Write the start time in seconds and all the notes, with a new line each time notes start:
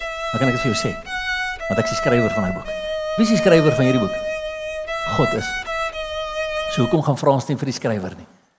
0.00 E5
1.05 F#5
1.59 E5
2.65 D#5
4.86 E5
5.38 F#5
5.66 E5
5.92 D#5